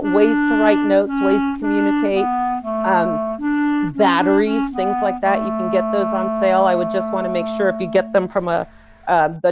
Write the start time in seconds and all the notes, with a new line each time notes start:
0.00 D4
1.04 C#4
1.59 D4
2.11 B3
2.61 A3
3.38 D4
3.94 C#4
4.17 D4
4.43 C#4
4.70 B3
5.21 A3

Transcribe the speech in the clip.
ways to write notes, ways to communicate, um, batteries, things like that. You can get those on sale. I would just want to make sure if you get them from a uh, the